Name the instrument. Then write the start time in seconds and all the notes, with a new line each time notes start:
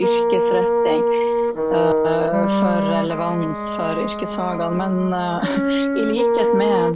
bassoon
0.00 A#3
1.54 D#3
2.30 G3
3.08 G#3
5.41 C#4
6.16 A#3